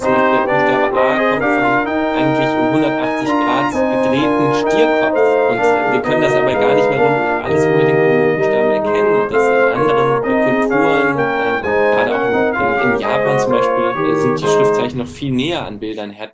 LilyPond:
<<
  \new Staff \with { instrumentName = "trumpet" } { \time 4/4 \tempo 4 = 129 c''4 d''4 dis''4 f''4 | g''2~ g''8 gis''8 ais''4 | gis''2 g''4 f''4~ | f''4 dis''4 f''2 |
dis''2. c''4 | f''4 cis''4 dis''4 f''4 | g''4 gis''4 fis''4 f''4 | dis''4 cis''2 c''4 | }
  \new Staff \with { instrumentName = "horn" } { \time 4/4 g'2~ g'8 c''8 ais'4~ | ais'1 | c''4 ais'2 c''4 | ais'8 gis'8 fis'4 b'4 ais'8 f'8 |
g'2 ais'4 gis'4 | c''4 ais'4. gis'4. | ais'4 c''4 ais'4 gis'8 ais'8 | c''2 ais'4 gis'4 | }
  \new Staff \with { instrumentName = "trombone" } { \time 4/4 dis'4 d'4 c'8 gis'8 g'8 f'8 | dis'2. f'4 | dis'4 f'4 dis'2 | d'4 dis'2 d'4 |
ais2 dis'2 | c'4 f'4 dis'4 cis'4~ | cis'4 dis'4 cis'8 dis'8 f'8 g'8 | gis'8 fis'8 f'4 g'4 dis'4 | }
  \new Staff \with { instrumentName = "tuba" } { \time 4/4 c'4 b4 c'4 d'4 | dis'2. d'4 | c'4 d'4 dis'4 a4 | ais4 b8 ais8 gis4 ais4 |
dis2 g4 gis4 | a4 ais4 c'4 cis'4 | ais4 gis4 ais8 c'8 cis'4 | gis4 ais4 dis4 gis4 | }
>>